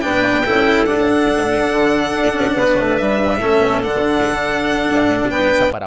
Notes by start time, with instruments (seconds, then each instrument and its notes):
0.00 bassoon B3, cello D4, clarinet B4, violin G5
0.44 bassoon C#4, cello E4, clarinet A4
0.84 bassoon D4, cello D4, violin F#5
1.71 bassoon D3
2.12 bassoon D4
2.33 bassoon C#4
2.52 bassoon B3, clarinet B4
2.79 bassoon A3
2.97 bassoon G3, violin E5
3.39 bassoon A3, cello C#4, clarinet A4
3.82 bassoon D3, cello D4, violin F#5
4.87 bassoon D4
5.30 bassoon B3, clarinet B4, violin G5